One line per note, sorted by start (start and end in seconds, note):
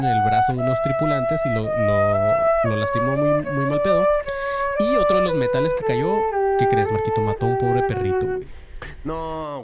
0.00 0.53 F#5
0.57 1.62 E5
1.62 2.13 D#5
2.13 2.65 E5
2.65 3.15 C#5
3.15 3.41 D5
3.44 3.69 C#5
3.69 4.22 D5
4.24 4.76 C#5
4.76 5.27 D5
5.27 5.80 B4
5.81 6.32 A4
6.32 6.84 G4
6.84 7.37 A4
7.39 7.90 G4
7.90 8.42 F#4